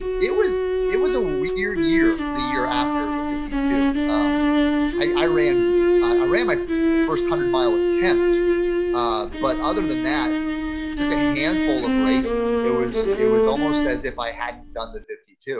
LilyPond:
\new Staff \with { instrumentName = "viola" } { \time 4/4 \tempo 4 = 137 fis'1 | e'4 d'2. | cis'4 d'2~ d'16 f'8.~ | f'2.~ f'16 e'8.~ |
e'16 f'2.~ f'8.~ | f'4~ f'16 dis'2~ dis'8.~ | dis'4 d'4 dis'4 c'4 | ais4. a16 g16 a4 d'4 | }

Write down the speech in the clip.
it was it was a weird year the year after the 52. Um, I, I, ran mm-hmm. uh, I ran my first hundred mile attempt, uh, but other than that, just a handful of races. It was it was almost as if I hadn't done the 52.